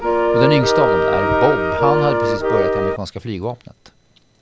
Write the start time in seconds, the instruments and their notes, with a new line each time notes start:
0.00 bassoon A#3, clarinet F4, oboe A#4, flute D5
0.59 bassoon D#3, clarinet G4, flute D#5
1.21 bassoon D#4
1.78 bassoon A#3, clarinet F4, flute D5
2.38 bassoon D#3, clarinet G4, flute D#5